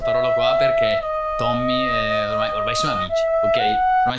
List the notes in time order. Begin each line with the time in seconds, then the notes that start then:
0.00 E5
1.01 D#5
3.08 E5
3.58 F#5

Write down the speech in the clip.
parola qua perché Tommy, eh, ormai, ormai siamo amici, ok? Ormai